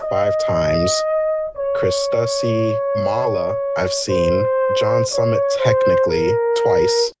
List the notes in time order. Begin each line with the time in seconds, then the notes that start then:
0.00 D#5
1.54 C#5
4.08 C5
5.11 C#5
5.58 C5
6.08 A#4